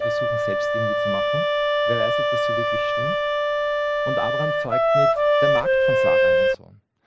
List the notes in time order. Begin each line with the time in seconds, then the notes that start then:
0.00 D5
4.68 E5
5.15 D5
5.63 C5